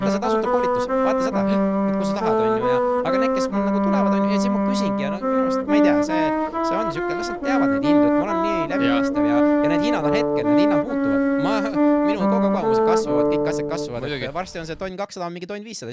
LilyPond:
\new Staff \with { instrumentName = "bassoon" } { \time 4/4 \tempo 4 = 138 g8 a8 b4 c'4 g4~ | g4 a4 b4 c'4 | g1 | c'4 d'4 dis'4 e'4 |
f'4 cis'4 d'4 e'4 | cis'4 d'2 d4 | d'4 cis'2 d'4 | g4 a4 d2 | }